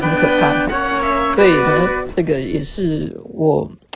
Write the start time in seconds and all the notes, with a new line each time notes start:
0.00 B3 D4 B4 G5
0.68 A#3 C#4 C#5 F#5
1.02 E5
1.37 B3 F#4 B4 D5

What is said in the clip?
很可怕哈。所以呢，这个也是我